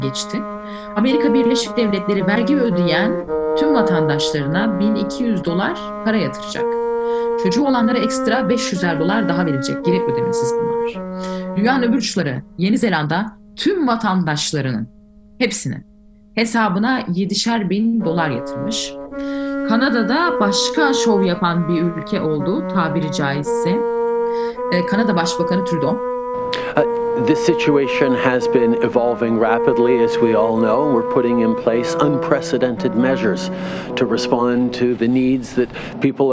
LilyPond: \new Staff \with { instrumentName = "bassoon" } { \time 4/4 \tempo 4 = 55 gis4 ais8 gis8 fis8 f8 dis4 | cis4 gis4 ais4 c'4 | cis'4 ais4 fis4 gis4~ | gis1~ |
gis8 cis4 cis'4 b8 ais8 gis8~ | gis8 fis4 ais4 b4.~ | b8 ais4 b8 ais8 gis8 ais4 | b4 e4 fis4 b,4 | }